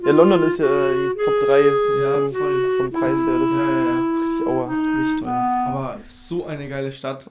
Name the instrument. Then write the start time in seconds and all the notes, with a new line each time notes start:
clarinet
0.00 F4
0.58 F#4
1.15 G#4
2.31 F#4
2.91 E4
4.64 D#4
5.21 B3